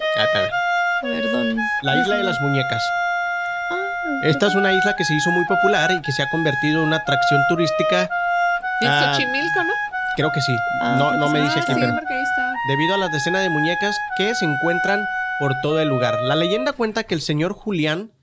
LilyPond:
\new Staff \with { instrumentName = "clarinet" } { \time 4/4 \tempo 4 = 115 dis''4 f''4 cis''4 gis''8 fis''8 | f''1~ | f''8 fis''4 gis''4 f''8 fis''8 gis''8~ | gis''4. f''4 dis''4 f''8~ |
f''8 fis''4 gis''4. fis''8 f''8~ | f''2. fis''4 | ais''4 gis''2 fis''4~ | fis''2 dis''2 | }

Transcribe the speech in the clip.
Ah, a ver. A ver, don. La isla de las muñecas. Ah, Esta es una isla que se hizo muy popular y que se ha convertido en una atracción turística. En uh, Xochimilco, ¿no? Creo que sí. Ah, no no me dice aquí, sí, pero porque ahí está. debido a las decenas de muñecas que se encuentran por todo el lugar. La leyenda cuenta que el señor Julián